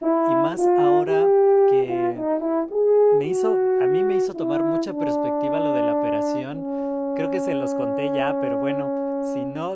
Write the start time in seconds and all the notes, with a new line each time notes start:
0.01 E4
0.57 F4
1.05 G4
1.88 F4
2.16 D#4
2.40 E4
2.71 G#4
3.23 F#4
4.34 E4
4.86 D4
6.50 C#4